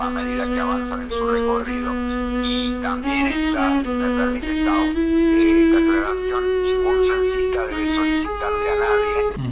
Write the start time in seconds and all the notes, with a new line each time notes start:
0.00 B3
1.10 A#3
1.66 B3
3.03 C#4
3.30 D#4
3.55 C#4
3.84 B3
4.42 D#4
4.94 E4
6.05 F#4
7.71 D#4
8.24 G#4